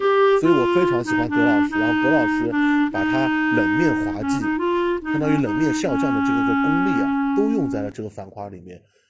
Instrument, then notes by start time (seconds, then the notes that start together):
clarinet
0.00 G4
0.42 F4
1.04 D#4
1.28 D4
1.69 D#4
2.49 D4
2.91 D#4
4.19 C#4
4.39 D#4
4.58 F4
5.01 D#4
5.20 C#4
5.42 D#4
5.83 C#4